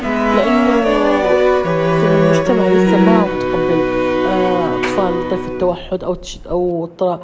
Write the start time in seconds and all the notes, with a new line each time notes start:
0.00 G#3 B3 B4 E5
0.41 A#3 C#4 C#5
0.83 B3 D4 D5
1.23 F#4 B4
1.64 E3 G4 C#5
2.44 F#3 F#4 A#4
2.84 E4 B4
3.25 B2 D#4 F#4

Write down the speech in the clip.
لأنه إن المجتمع لسه ما متقبل أطفال طيف التوحد أو أو